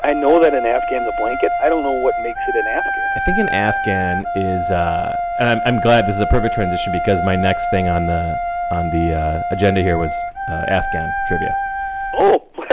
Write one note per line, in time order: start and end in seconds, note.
0.00 2.34 F5
2.34 4.21 G5
4.23 10.32 F5
10.33 12.20 G5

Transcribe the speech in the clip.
I know that an Afghan's a blanket. I don't know what makes it an Afghan. I think an Afghan is, uh, and I'm, I'm glad this is a perfect transition because my next thing on the on the uh, agenda here was uh, Afghan trivia. Oh,